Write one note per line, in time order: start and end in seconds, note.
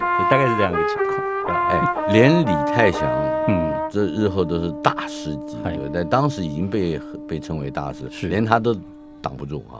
0.00 0.70 F4
0.73 0.97 G#4
0.97 1.46 G4
1.47 1.96 F4
1.96 2.44 D#4
2.44 2.93 D4
2.94 3.91 D#4
3.91 9.40 D4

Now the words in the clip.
对，大概是这样一个情况。哎，连李泰祥，嗯，这日后都是大师级，对，在当时已经被被称为大师，连他都挡不住啊。